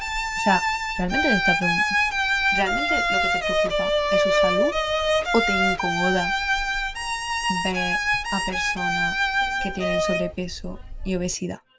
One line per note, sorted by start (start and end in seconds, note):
0.00 1.04 A5
1.09 1.61 G5
1.61 2.11 G#5
2.11 2.63 G5
2.66 3.41 F5
3.41 3.67 D#5
3.69 4.71 D5
4.71 5.24 D#5
5.25 5.77 F5
5.78 6.95 G5
6.95 7.73 A#5
7.74 8.24 G#5
8.24 8.50 A#5
8.52 8.76 G#5
8.76 9.79 G5
9.79 10.31 D#5